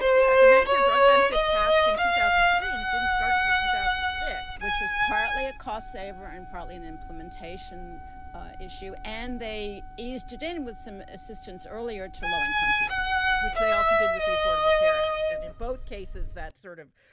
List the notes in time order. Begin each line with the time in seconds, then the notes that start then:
0.00 C5
0.66 C#5
1.31 D#5
1.97 F5
2.61 F#5
4.60 G#5
5.57 F#5
12.23 G#5
12.89 F#5
13.55 E5
14.19 D#5